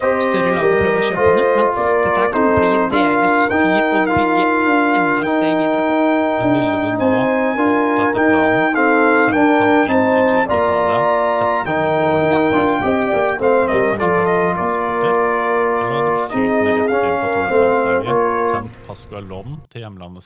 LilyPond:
<<
  \new Staff \with { instrumentName = "trumpet" } { \time 4/4 \tempo 4 = 103 dis''2. d''4 | c''4 f''4 g''4 f''4~ | f''4 g''2. | gis''2 g''4 f''4 |
g''4 a''4 ais''2 | g''2. f''8 dis''8 | d''8 dis''8 d''2. | dis''4 f''2 cis''4 | }
  \new Staff \with { instrumentName = "horn" } { \time 4/4 c''4 ais'4 c''4 ais'4 | a'4 ais'2.~ | ais'1 | c''4 ais'2 a'4 |
ais'4 c''4 d''2 | ais'2 dis''8 d''8 c''8 ais'8 | a'4 ais'2. | gis'4. ais'8 c''4 ais'4 | }
  \new Staff \with { instrumentName = "trombone" } { \time 4/4 g'2 f'2 | dis'4 f'4 dis'4 f'4~ | f'4 dis'2.~ | dis'4 f'4 dis'4 c'4 |
d'4 dis'4 f'2 | dis'4. f'8 g'4 c'4 | f'1 | dis'4 cis'4 c'4 f'4 | }
  \new Staff \with { instrumentName = "tuba" } { \time 4/4 c'4 g4 a4 ais4 | c'4 d'4 dis'2 | d'4 dis'2 d'4 | c'4 d'4 dis'2 |
d'4 c'4 ais2 | dis4 dis'8 d'8 c'8 ais8 a8 g8 | f4 ais2. | c'4 cis'4 a4 ais4 | }
>>